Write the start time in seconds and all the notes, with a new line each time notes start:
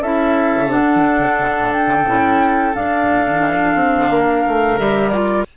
0.00 C#4 E4 A4 E5
0.68 D4 F#5
1.73 G5
2.05 C#4 E4
2.74 D4 F5
3.74 C4
4.09 A#3 A#4
4.47 A3
4.78 G3 G4 E5
5.09 F4 D5